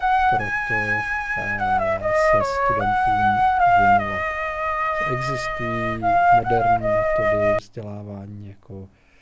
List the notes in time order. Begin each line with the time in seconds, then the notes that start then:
0.00 F#5
0.39 G#5
1.59 F#5
1.79 E5
2.01 D#5
2.39 C#5
2.79 F#5
3.59 F5
3.98 D#5
6.01 F5
6.43 F#5
6.58 F5
6.80 D#5